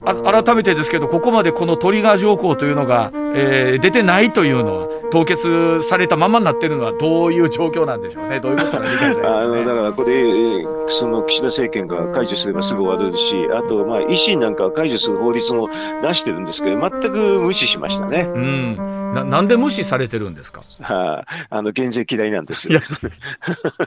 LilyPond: \new Staff \with { instrumentName = "bassoon" } { \time 4/4 \tempo 4 = 96 ais,4 ais2. | c'4 d'4 dis'4 dis4 | ais1~ | ais4 dis'8 d'8 c'8 ais8 gis4 |
ais4 dis2 f4 | g8 a8 ais4 dis2 | ais4 dis'4. d'8 c'8 ais8 | gis8 g8 f4 g2 | }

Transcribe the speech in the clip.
改めてですけどここまでこのトリガー条項というのが、えー、出てないというのは凍結されたままになっているのはどういう状況なんでしょうねどういうことが理解され、ね、 あのだからこれその岸田政権が解除すればすぐ終わるしあとまあ維新なんかは解除する法律も出してるんですけど全く無視しましたね。うんななんで無視されてるんですか？はあ、あの減税嫌いなんですよ。